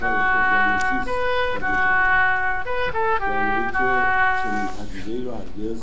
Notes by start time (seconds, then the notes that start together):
0.00 F#4
1.06 B4
1.61 F#4
2.65 B4
2.93 A4
3.19 G4
3.72 F#4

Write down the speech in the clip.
های اقیانوسی است در جامعه. جامعه که چنین پدیده ای رو هرگز